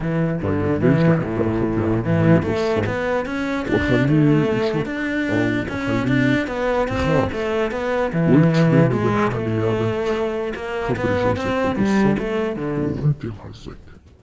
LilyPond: \new Staff \with { instrumentName = "cello" } { \time 4/4 \tempo 4 = 148 e4 d4 e4 a,4~ | a,4 e4 a4 b4 | cis'4 d'4 a2 | d'2 cis'4 d'4 |
b4 c'4 a4 b4 | e2 gis4 a4~ | a2 ais4 b4 | c'4 g4 a4 d4 | }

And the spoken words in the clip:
طيب ليش لحتى أخبي عنه هي القصة؟ وأخليه يشك أو أخليه يخاف. قلت بيني وبين حالي يا بنت خبري جوزك بالقصة وانتي وحظك.